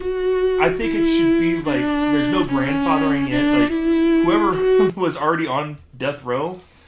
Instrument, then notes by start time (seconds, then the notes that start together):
viola
0.00 F#4
0.81 E4
1.65 D4
2.48 C#4
3.31 D4
3.69 E4
4.53 F#4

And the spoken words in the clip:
I think it should be like there's no grandfathering it. Like whoever was already on death row